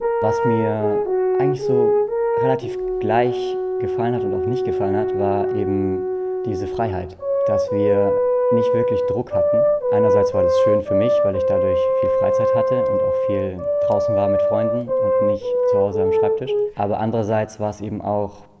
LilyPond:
\new Staff \with { instrumentName = "horn" } { \time 4/4 \tempo 4 = 115 ais'4. gis'8 fis'4 gis'4 | ais'4 fis'2.~ | fis'1~ | fis'4.~ fis'16 cis''4 b'4~ b'16~ |
b'4.~ b'16 d''4 b'4 c''16~ | c''8. d''4 c''2~ c''16~ | c''2 d''2~ | d''8 c''4 b'4 a'4 gis'8 | }